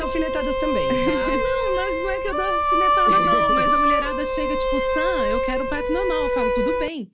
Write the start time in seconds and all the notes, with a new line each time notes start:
0.00 C5
2.30 D5
4.04 C5
5.74 B4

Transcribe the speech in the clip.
alfinetadas também, tá? Não, mas não é que eu dou alfinetada, não. Mas a mulherada chega, tipo, Sam, eu quero parto normal. Eu falo, tudo bem.